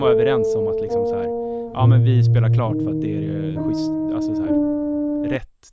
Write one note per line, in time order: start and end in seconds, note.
0.00 0.88 A3
0.88 1.77 A#3
1.78 2.65 A#2
2.65 3.55 D#3
3.55 4.45 D#4
4.47 5.36 D4